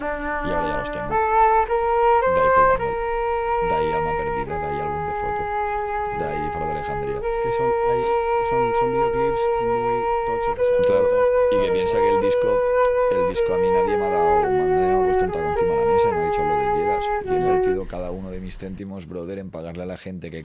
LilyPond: \new Staff \with { instrumentName = "flute" } { \time 4/4 \tempo 4 = 108 d'2 a'4 ais'4 | c''4 ais'2. | gis'1~ | gis'4 ais'2.~ |
ais'2. b'4~ | b'4 ais'4 b'2 | ais'4 gis'4 fis'4. gis'8 | ais'4 gis'2 fis'4 | }